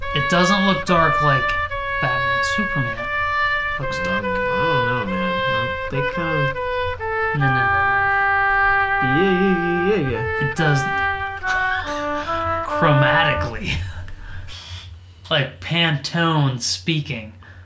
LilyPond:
\new Staff \with { instrumentName = "oboe" } { \time 4/4 \tempo 4 = 142 cis''2 d''2 | cis''2. d''4~ | d''4 c''4 b'2 | c''2 b'8 c''4 b'8~ |
b'8 a'4 g'2~ g'8~ | g'1 | a'4 g'2 fis'4 | d'4 e'4 d'2 | }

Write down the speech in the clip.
It doesn't look dark like Batman Superman looks dark. Mm, I don't know, man. They kind of. No, no, no, no. Yeah, yeah, yeah, yeah, yeah. It does chromatically, like Pantone speaking.